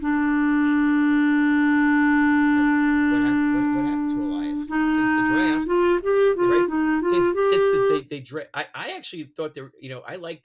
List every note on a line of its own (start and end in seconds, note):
0.00 4.67 D4
4.67 5.66 D#4
5.66 5.99 F4
6.02 6.35 G4
6.35 6.68 F4
6.68 7.01 D#4
7.01 7.33 F4
7.33 8.00 G4